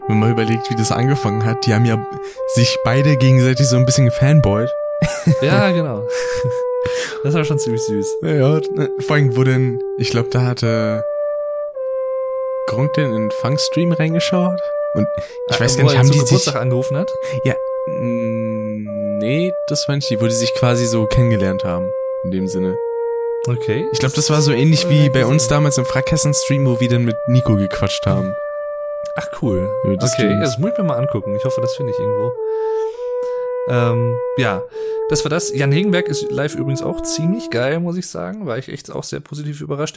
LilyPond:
\new Staff \with { instrumentName = "horn" } { \time 4/4 \tempo 4 = 51 g'2 c''4 d''4~ | d''8 c''8 b'4 a'4 g'4~ | g'4 d''4 c''2 | d''4 b'4 c''2 |
d''4 c''2 ais'4 | a'8 ais'8 c''2 d''4~ | d''4 c''8 e''8 d''8 c''8 b'8 a'8 | b'4. a'8 gis'4 e'4 | }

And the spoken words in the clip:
Wenn man überlegt, wie das angefangen hat, die haben ja sich beide gegenseitig so ein bisschen gefanboyt. Ja, genau. Das war schon ziemlich süß. Ja, ne, vor allem, wo denn, ich glaube, da hatte Gronk denn in den Funk-Stream reingeschaut? Und ich weiß Äh, gar nicht, er haben zum die Geburtstag sich, angerufen hat? Mm, nee, das war nicht die, wo die sich quasi so kennengelernt haben. In dem Sinne. Okay. Ich glaube, das war so ähnlich wie bei uns damals im Frackhessen-Stream, wo wir dann mit Nico gequatscht haben. Ach cool. Ja, das okay, Streams. das muss ich mir mal angucken. Ich hoffe, das finde ich irgendwo. Ähm, ja, das war das. Jan Hegenberg ist live übrigens auch ziemlich geil, muss ich sagen. War ich echt auch sehr positiv überrascht.